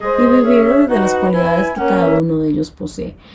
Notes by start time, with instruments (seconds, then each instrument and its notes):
0.00 bassoon G#3, clarinet G#4, horn C5, flute D#5
0.42 bassoon C#4, horn C#5, flute E5
0.87 bassoon D#4, clarinet F#4, horn B4, flute F#5
1.33 bassoon E4, clarinet E4, flute G#5
1.74 bassoon A#3, clarinet C#4, horn C#5, flute F#5
2.00 flute E5